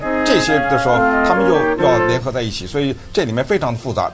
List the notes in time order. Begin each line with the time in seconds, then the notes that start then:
0.00 C4 D#4 G#4 D#5
0.44 C#4 F5
0.86 A3 C4 F4
1.11 D#5
1.32 A#3 C#4 C#5
1.52 D#4 G4
1.75 F3 F4 A4 C5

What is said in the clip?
这些的时候，他们又要联合在一起，所以这里面非常的复杂。